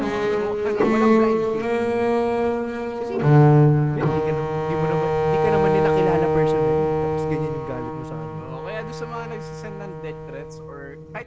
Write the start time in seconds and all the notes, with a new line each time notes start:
0.00 G#3
0.83 A3
1.61 A#3
3.22 D3
4.04 D#3